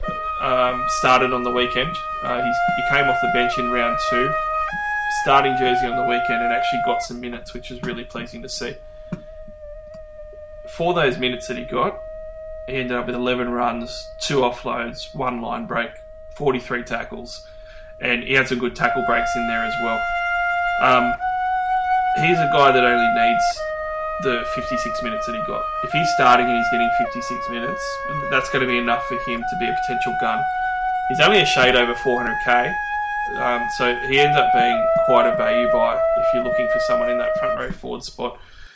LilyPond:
\new Staff \with { instrumentName = "flute" } { \time 4/4 \tempo 4 = 51 dis''2 f''4 dis''4 | gis''8 fis''8 f''4 dis''2~ | dis''1~ | dis''1 |
f''2 fis''4 f''4 | dis''2 f''4 cis''4~ | cis''4 fis''2 gis''4~ | gis''4 fis''8 e''8 dis''8 e''8 dis''4 | }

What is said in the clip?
um, started on the weekend. Uh, he came off the bench in round two, starting jersey on the weekend, and actually got some minutes, which was really pleasing to see. For those minutes that he got, he ended up with 11 runs, two offloads, one line break, 43 tackles, and he had some good tackle breaks in there as well. Um, he's a guy that only needs the 56 minutes that he got. If he's starting and he's getting 56 minutes, that's going to be enough for him to be a potential gun. He's only a shade over 400k, um, so he ends up being quite a value buy if you're looking for someone in that front row forward spot